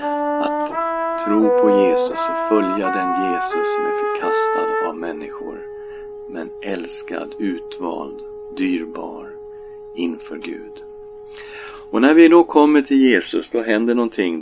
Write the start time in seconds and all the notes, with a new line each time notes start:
0.00 D4
0.71 E4
1.40 B3
2.10 E4
2.83 F#4
3.50 G#4
4.21 A4
4.90 G#4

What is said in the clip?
Att tro på Jesus och följa den Jesus som är förkastad av människor men älskad, utvald, dyrbar inför Gud. Och när vi då kommer till Jesus, då händer någonting.